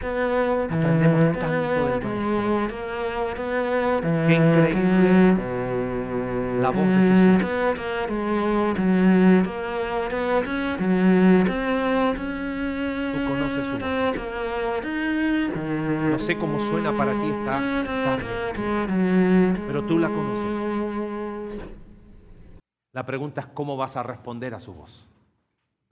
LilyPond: \new Staff \with { instrumentName = "cello" } { \time 4/4 \tempo 4 = 89 b4 e4 b4 gis4 | ais4 b4 e4 fis4 | b,2 fis4 b8 ais8 | gis4 fis4 ais4 b8 cis'8 |
fis4 c'4 cis'2~ | cis'8 c'8 ais4 dis'4 dis4 | gis2 cis'8 c'8 ais8 gis8 | fis4 gis2. | }